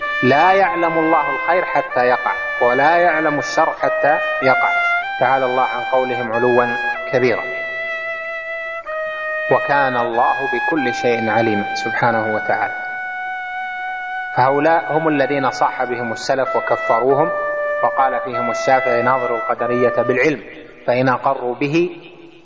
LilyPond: \new Staff \with { instrumentName = "trumpet" } { \time 4/4 \tempo 4 = 95 d''4 c''2 d''4~ | d''2 dis''4 f''4 | g''2 gis''4 e''4~ | e''2 dis''2 |
gis''4 g''2 fis''4~ | fis''1~ | fis''2 e''4 d''4~ | d''4 e''2 d''4 | }